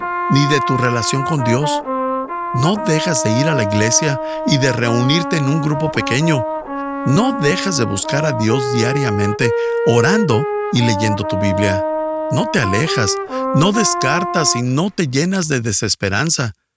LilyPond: \new Staff \with { instrumentName = "trombone" } { \time 4/4 \tempo 4 = 131 f'2. dis'8 d'8 | c'4 f'4 dis'2~ | dis'2~ dis'8 cis'4.~ | cis'8 dis'8 cis'8 dis'4 cis'4.~ |
cis'4. dis'4 gis'4.~ | gis'8 ais'2 gis'4 d'8~ | d'8 dis'2. f'8 | g'4 c'4 f'2 | }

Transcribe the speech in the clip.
ni de tu relación con Dios. No dejas de ir a la iglesia y de reunirte en un grupo pequeño. No dejas de buscar a Dios diariamente, orando y leyendo tu Biblia. No te alejas, no descartas y no te llenas de desesperanza.